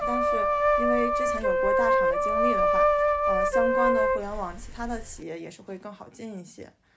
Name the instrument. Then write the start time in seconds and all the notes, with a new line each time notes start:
flute
0.00 D5
1.42 C5
2.11 D5
3.51 C5